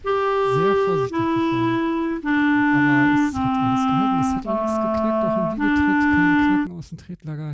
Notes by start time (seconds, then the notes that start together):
0.04 G4
1.10 E4
2.22 D4
3.32 C4
4.44 A3
5.56 D4